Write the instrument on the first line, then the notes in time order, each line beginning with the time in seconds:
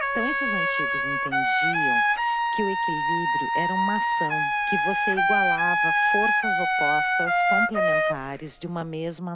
trumpet
0.00 C#5
1.31 F#5
1.73 G#5
2.17 A#5
4.29 G#5
5.16 G5
5.58 G#5
6.42 F#5
7.27 F5
7.74 D#5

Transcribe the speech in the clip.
Então, esses antigos entendiam que o equilíbrio era uma ação, que você igualava forças opostas complementares de uma mesma